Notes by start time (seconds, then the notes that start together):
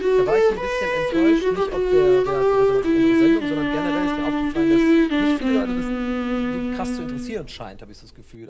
0.00 F#4
0.27 A4
0.56 B4
1.12 E4
1.41 F#4
1.55 G4
1.72 F#4
2.25 G4
2.84 E4
3.40 D4
4.55 E4
5.09 D4
5.40 C4
5.65 B3